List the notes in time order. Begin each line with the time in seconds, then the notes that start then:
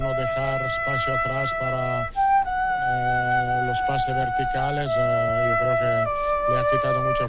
0.00 E5
2.14 G5
2.44 F#5
4.85 E5
6.05 D5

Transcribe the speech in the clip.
no dejar espacio atrás para eh, los pases verticales, eh, yo creo que le ha quitado mucha